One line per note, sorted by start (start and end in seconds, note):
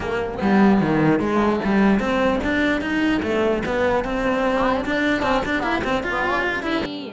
0.00 0.38 A#3
0.41 0.81 G3
0.81 1.19 D#3
1.19 1.60 G#3
1.64 1.99 G3
1.99 2.39 C4
2.43 2.81 D4
2.81 3.21 D#4
3.22 3.62 A3
3.65 4.04 B3
4.04 4.84 C4
4.85 5.22 D4
5.22 5.42 C4
5.45 5.62 D4
5.62 5.82 E4
5.84 6.03 C4
6.03 6.62 F4
6.62 6.83 E4